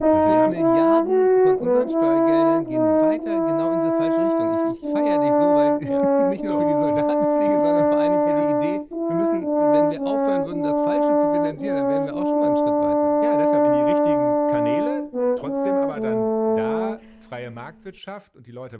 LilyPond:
\new Staff \with { instrumentName = "horn" } { \time 4/4 \tempo 4 = 113 dis'4 e'4 fis'4 b8 e'8~ | e'4 dis'4 e'2~ | e'4 d'2 cis'4 | d'1~ |
d'8. e'4 d'4 cis'4 d'16~ | d'4.~ d'16 cis'4 d'4~ d'16~ | d'1~ | d'8 b8 cis'4 a2 | }